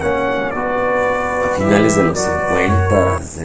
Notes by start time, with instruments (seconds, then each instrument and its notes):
0.00 tuba A#3, trombone C#4, horn C#5, trumpet F#5
0.50 tuba B3, trombone F#4, horn B4, trumpet D5
1.59 tuba E3, trombone G4, trumpet E5
2.12 tuba F#3, trombone F#4, horn A#4, trumpet D5
2.40 horn B4
2.66 tuba F#2, horn A#4, trumpet C#5
2.92 trombone E4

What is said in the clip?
a finales de los 50,